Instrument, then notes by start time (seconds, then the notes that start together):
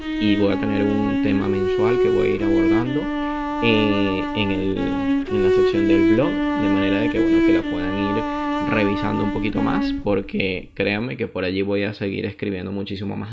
viola
0.00 D#4
0.48 C#4
1.42 F#4
2.40 E4
2.85 D4
4.75 C#4
5.28 F#4
5.73 E4
6.21 D4
7.15 E4
7.62 D4
9.53 C#4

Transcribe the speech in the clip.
y voy a tener un tema mensual que voy a ir abordando eh, en, el, en, la sección del blog, de manera de que, bueno, que la puedan ir revisando un poquito más, porque créanme que por allí voy a seguir escribiendo muchísimo más